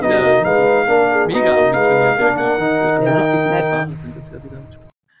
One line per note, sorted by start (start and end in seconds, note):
0.00 0.21 B3
0.00 0.86 D#4
0.00 0.43 F#4
0.00 0.44 D#5
0.23 0.44 A#3
0.43 0.87 G#3
0.43 0.86 B4
0.43 1.30 F5
0.86 1.30 A#3
0.86 1.29 D4
0.86 1.08 A#4
1.11 1.32 G#4
1.32 1.53 B3
1.32 2.18 D#4
1.32 1.72 F#4
1.32 1.73 D#5
1.53 1.74 A#3
1.72 2.17 G#3
1.72 2.15 B4
1.72 2.36 F5
2.16 2.57 A#3
2.16 2.59 D4
2.16 3.88 A#4
2.36 3.01 F#5
2.57 3.86 D#3
2.57 3.88 D#4
3.04 3.90 G5